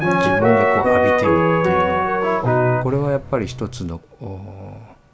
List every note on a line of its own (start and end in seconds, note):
0.00 0.21 F3
0.00 0.40 C#4
0.00 0.82 C#5
0.00 0.41 G#5
0.23 0.41 F#3
0.40 0.81 A#3
0.40 1.21 F#4
0.40 0.84 E5
0.82 1.24 B3
0.82 2.03 B4
0.82 1.23 D#5
1.23 1.63 E3
1.23 1.64 G#4
1.23 2.45 C#5
1.63 2.43 F#3
1.63 2.22 F#4
2.05 2.43 A#4
2.22 2.42 E4
2.43 2.84 B2
2.43 2.86 D#4
2.43 2.84 F#4
2.43 2.86 B4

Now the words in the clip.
自分がこう浴びてるっていうのはこれはやっぱり一つの